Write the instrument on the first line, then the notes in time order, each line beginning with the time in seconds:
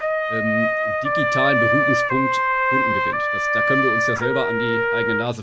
trumpet
0.00 D#5
1.04 D5
2.10 C5
3.12 D5
4.21 A#4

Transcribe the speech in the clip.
ähm, digitalen Berührungspunkt Kunden gewinnt. Das, da können wir uns ja selber an die eigene Nase